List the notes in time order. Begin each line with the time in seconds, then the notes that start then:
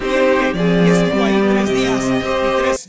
0.00 C4 D#4 G4 C5
0.53 F3 G#4 D5
0.59 C4
1.12 G3 G4
1.39 B3
1.65 C3 C4 D#5
2.21 C4 G4 C5